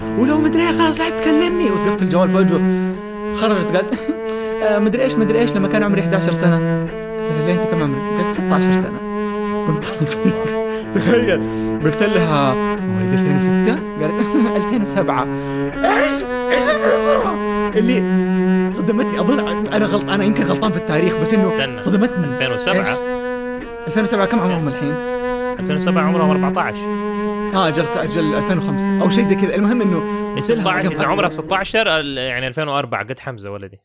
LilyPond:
\new Staff \with { instrumentName = "cello" } { \time 4/4 \tempo 4 = 61 a,4 a8 gis8 fis4 gis4 | a4 d4 e4 a4 | gis8 fis8 gis4 a4 a,4 | a8 gis8 fis4 gis4 cis4 |
cis'8 b8 a8 gis8 fis4 gis4 | cis4 a4 b2 | ais4 b4 fis4 gis4 | ais8 gis8 g4 gis4 dis4 | }